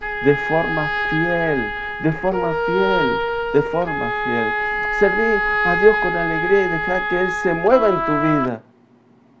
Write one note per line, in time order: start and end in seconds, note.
0.01 2.31 G#4
2.31 3.85 A#4
3.85 7.70 G#4
7.70 8.47 E4